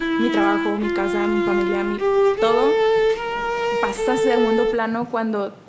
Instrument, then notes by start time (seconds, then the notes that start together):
violin
0.00 E4
0.81 F4
1.98 G4
2.37 A4
3.15 A#4
3.97 A4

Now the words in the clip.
mi trabajo, mi casa, mi familia, mi, todo, pasa a segundo plano cuando